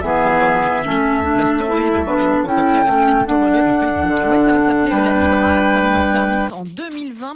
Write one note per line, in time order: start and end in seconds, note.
0.00 0.84 E3
0.00 0.83 B3
0.00 0.85 G#4
0.00 2.43 E5
0.83 2.06 A3
0.83 1.23 C#4
0.83 4.89 A4
1.23 1.63 D4
1.67 2.06 E4
2.06 2.44 B3
2.06 2.46 D4
2.44 2.84 C#4
2.44 2.85 E4
2.44 3.26 G5
2.85 3.26 A3
2.85 3.24 C#4
3.24 6.49 D4
3.24 4.07 D4
3.24 4.88 F#5
4.07 4.88 D3
4.89 6.50 G3
4.89 6.50 B4
4.89 6.50 G5